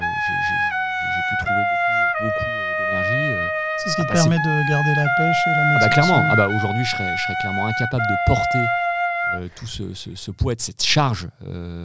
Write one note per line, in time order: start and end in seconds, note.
0.00 0.71 G#5
0.71 1.43 F#5
1.45 2.14 F5
2.14 4.31 D#5
4.35 5.04 G#5
5.04 6.48 F5
6.48 7.93 F#5
7.97 9.42 F5